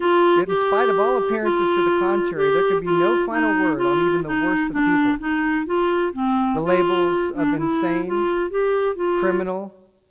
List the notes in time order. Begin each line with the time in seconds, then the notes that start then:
0.00 F4
0.46 G4
1.42 F4
2.35 G4
2.82 F4
3.29 D#4
3.76 F4
4.24 D#4
4.71 D4
5.18 D#4
5.66 F4
6.13 C4
6.63 F4
7.33 D4
7.57 E4
8.06 F4
8.50 G4
8.95 F4